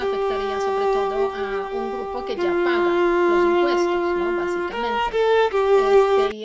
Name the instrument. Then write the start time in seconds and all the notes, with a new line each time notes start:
violin
0.00 G4
2.36 F4
4.71 A#4
5.11 A4
5.51 G4